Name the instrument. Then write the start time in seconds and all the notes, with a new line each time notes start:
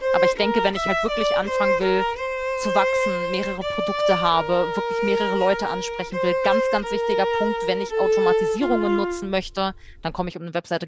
violin
0.00 C5
0.37 A#4
0.75 E5
1.07 D5
1.46 C5
1.81 A#4
2.16 C5
3.61 D5
4.31 A#4
6.12 C5
6.81 A#4
7.89 A4
8.59 F4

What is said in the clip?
Aber ich denke, wenn ich halt wirklich anfangen will, zu wachsen, mehrere Produkte habe, wirklich mehrere Leute ansprechen will. Ganz, ganz wichtiger Punkt, wenn ich Automatisierungen nutzen möchte, dann komme ich um eine Webseite